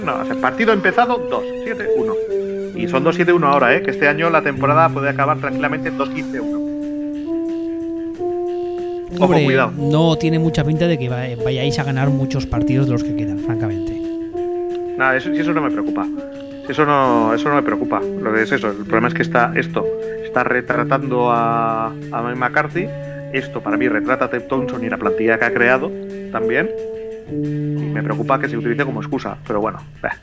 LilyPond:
\new Staff \with { instrumentName = "tuba" } { \time 4/4 \tempo 4 = 66 c'4 b4 a8 g8 f4 | g4 c4 c'4 d'4 | e'4 f'4 f8. ais4~ ais16~ | ais8 a16 ais8 c'8 d'4 e'4 f'16~ |
f'8. d'4 cis'4 d'4 g16~ | g8. e4 a4 d4~ d16~ | d4 cis'4 d'8 cis'8 b8 a8 | g4 a4 d2 | }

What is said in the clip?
No, o sea, partido empezado 2, 7, 1. Y son 2, 7, 1 ahora, ¿eh? Que este año la temporada puede acabar tranquilamente 2, 15, 1. Ojo, Hombre, cuidado. no tiene mucha pinta de que va- vayáis a ganar muchos partidos de los que quedan, francamente. Nada, eso, si eso no me preocupa. Si eso no, eso no me preocupa. Lo que es eso, el problema es que está esto, está retratando a, a McCarthy. Esto para mí retrata a Ted Thompson y la plantilla que ha creado también. Y me preocupa que se utilice como excusa. Pero bueno,